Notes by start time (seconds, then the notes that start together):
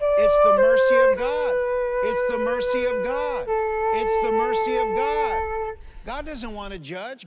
0.00 D5
0.57 C5
1.16 B4
3.47 A4